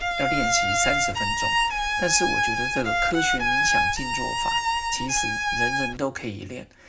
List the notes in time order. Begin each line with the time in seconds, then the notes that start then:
0.00 F5
1.14 A#5
1.70 G#5
2.85 F5
3.14 F#5
3.39 G#5
3.96 A#5
5.08 G#5